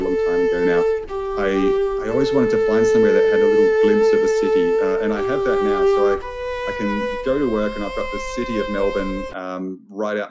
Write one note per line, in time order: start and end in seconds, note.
0.00 1.03 A4
1.08 2.09 G4
2.09 5.16 A4
5.16 6.19 G4
6.21 7.25 B4
7.25 9.32 C5